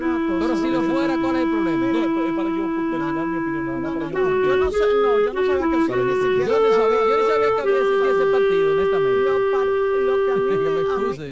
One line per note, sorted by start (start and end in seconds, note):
0.00 4.11 E4
4.12 4.70 F#4
4.70 5.29 G#4
5.33 5.59 F#4
5.59 5.89 E4
5.89 6.45 F#4
6.45 7.63 A4
7.63 11.16 G4